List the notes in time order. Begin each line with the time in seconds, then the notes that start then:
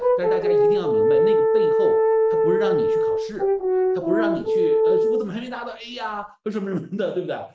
0.00 B4
0.22 A4
0.41 G#4
0.82 A4
3.38 G4
3.59 F#4
4.01 E4
4.43 A4